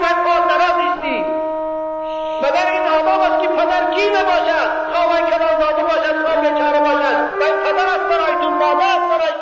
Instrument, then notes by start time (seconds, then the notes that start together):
trombone
0.00 F4
0.99 D#4
6.33 D4
7.31 G4
8.26 F4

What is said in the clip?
باید پاس دراز ایستی مگر این آداب است که پدر کی نباشد؟ خواه کلان داده باشد خواه بیچاره باشد. و پدر است برای تو است برای